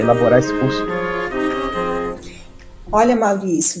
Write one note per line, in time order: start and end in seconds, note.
0.00 0.43 D#3
0.00 0.87 D#4
0.00 0.43 G4
0.00 0.42 D#5
0.42 0.86 G#3
0.42 1.29 G#4
0.42 0.85 C5
0.86 1.28 F3
0.86 1.31 F4
0.86 1.29 C#5
1.28 1.71 C3
1.28 1.52 D#4
1.28 1.71 G4
1.28 2.15 D#5
1.53 1.73 C#4
1.71 2.17 F3
1.71 2.16 C4
1.71 2.14 G#4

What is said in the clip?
elaborar esse curso? Olha, Maurício,